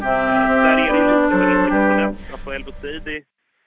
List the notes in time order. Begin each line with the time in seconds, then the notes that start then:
0.00 C3 C4 G4 E5
0.46 C4
0.87 B3 D4 D5
1.29 F#3 A4 C5
1.69 G3 G4 B4